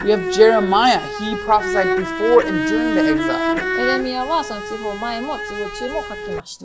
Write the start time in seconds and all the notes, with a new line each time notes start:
0.00 F#4
0.80 G#4
1.59 F#4
2.00 E4
2.42 D#4
3.17 E4
3.60 F#4
3.99 G#4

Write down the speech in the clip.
We have Jeremiah. He prophesied before and during the exile. エレミアはその追放前も追放中も書きました。